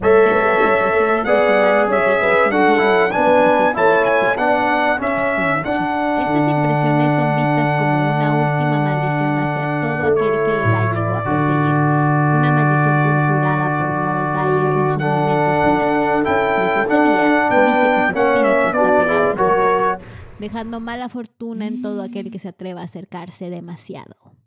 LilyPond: <<
  \new Staff \with { instrumentName = "trumpet" } { \time 4/4 \tempo 4 = 96 e''2 fis''4 e''4 | fis''4 gis''4 a''8 gis''8 fis''4 | e''4 fis''2.~ | fis''1~ |
fis''16 cis''4~ cis''16 d''2~ d''8~ | d''1 | fis''2 g''4 fis''4 | g''4 fis''8 e''8 d''4 cis''4 | }
  \new Staff \with { instrumentName = "horn" } { \time 4/4 cis''2 d''4 cis''8 b'8 | a'4 b'4 cis''4 d''4 | a'1~ | a'1~ |
a'1~ | a'2. fis'4 | a'1 | b'4 cis''4 fis'8 gis'8 ais'4 | }
  \new Staff \with { instrumentName = "trombone" } { \time 4/4 a'2 gis'2 | fis'8 e'8 d'4 e'4 d'4 | cis'4 d'2.~ | d'1~ |
d'16 e'4.~ e'16 fis'2~ | fis'1 | d'2 e'4 d'4~ | d'4 cis'4 d'8 e'8 fis'4 | }
  \new Staff \with { instrumentName = "tuba" } { \time 4/4 a8 b8 cis'8 a8 b4 cis'4 | d'8 cis'8 b4 a4 b4 | cis'4 d'4 d2~ | d1 |
a4 a,4 d2~ | d1~ | d4 d'4 cis'4 d'4 | b4 ais4 b4 fis4 | }
>>